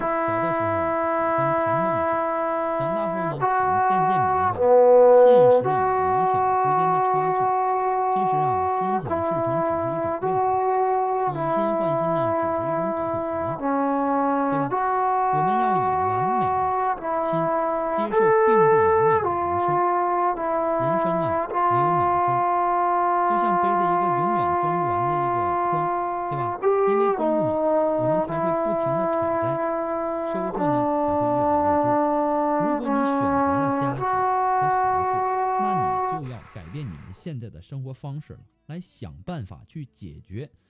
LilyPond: \new Staff \with { instrumentName = "trombone" } { \time 4/4 \tempo 4 = 53 e'2. fis'4 | b4 fis'2. | e'4 fis'4 e'2 | cis'4 fis'2 e'4 |
a'4 f'4 e'4 f'4~ | f'2.~ f'8 g'8 | dis'4 e'2 d'4~ | d'4 cis'4 fis'2 | }